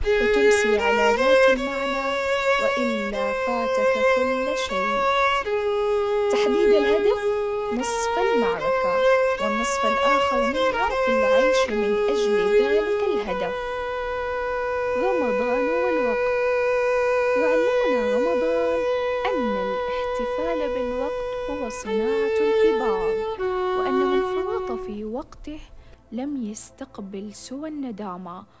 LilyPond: \new Staff \with { instrumentName = "violin" } { \time 4/4 \tempo 4 = 77 gis'4 ais'8 c''8 cis''2 | c''2 cis''4 gis'4~ | gis'2 ais'4 c''4 | cis''4. c''16 ais'16 c''4 gis'4~ |
gis'4 b'2.~ | b'1~ | b'1 | a'2 fis'2 | }